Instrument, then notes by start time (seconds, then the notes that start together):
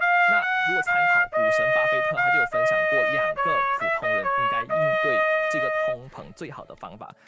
trumpet
0.00 F5
0.41 F#5
0.85 F5
1.32 D#5
2.16 F5
2.52 D#5
3.36 C#5
3.80 E5
4.02 D#5
4.23 C#5
4.69 D#5